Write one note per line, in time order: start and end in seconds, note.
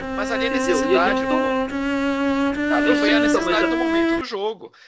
0.00 1.69 C4
1.70 2.54 C#4
2.55 3.36 D4
3.36 4.21 E4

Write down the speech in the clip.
Mas ali é necessidade, Rubão. Não, ali foi sei, a então, necessidade então, do momento do jogo.